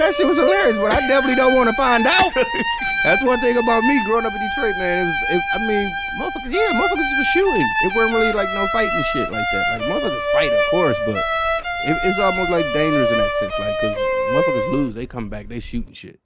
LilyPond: \new Staff \with { instrumentName = "violin" } { \time 4/4 \tempo 4 = 129 d''2 g''2 | a''4 ais''4 g''4 a''4~ | a''4 g''2.~ | g''2 f''4 g''4 |
a''4 g''8 f''8 e''2 | f''4 d''2. | e''4 f''2 d''4~ | d''4 dis''4 c''2 | }